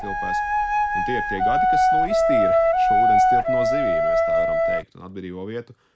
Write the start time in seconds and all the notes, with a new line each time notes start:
0.00 G#5
1.37 F#5
2.07 E5
2.72 F#5
3.43 E5